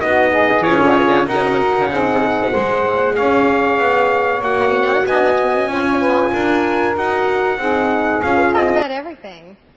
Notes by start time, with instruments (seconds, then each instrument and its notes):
0.00 double bass B3, horn D#4, saxophone F#4, trumpet D#5
0.30 saxophone G#4
0.63 double bass C#4, horn F4, trumpet C#5
1.26 double bass D#4, horn F#4, saxophone A#4, trumpet F#5
1.89 double bass C4, horn D#4, saxophone G#4
2.51 double bass G#3, horn G#4, saxophone C5
3.15 double bass C#4, saxophone C#5, trumpet F5
3.78 double bass B3
4.41 double bass A#3, horn F#4, trumpet F#5
5.04 double bass B3, saxophone D#5, trumpet G#5
5.67 double bass C#4, horn F4, saxophone C#5
5.99 saxophone B4
6.33 double bass D4, saxophone A#4
6.95 double bass D#4, horn F#4, trumpet F#5
7.57 double bass C4, horn D#4, saxophone G#4
8.22 double bass C#4, horn F4, trumpet F5
8.54 double bass C4, trumpet D#5